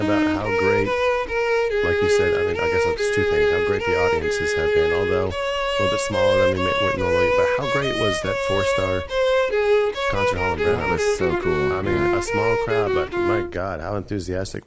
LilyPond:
\new Staff \with { instrumentName = "violin" } { \time 4/4 \tempo 4 = 142 dis'4 ais'4 b'4 ais'4 | gis'2 ais'4 gis'4~ | gis'4 ais'4 gis'2~ | gis'8 cis''2 c''4 cis''8~ |
cis''8 b'4. cis''8 dis''4 cis''8~ | cis''4. c''4 gis'4 cis''8 | b'8 ais'8 gis'8 ais'8 gis'8 fis'16 f'16 fis'4 | f'4 ais'4 gis'8 fis'8 f'4 | }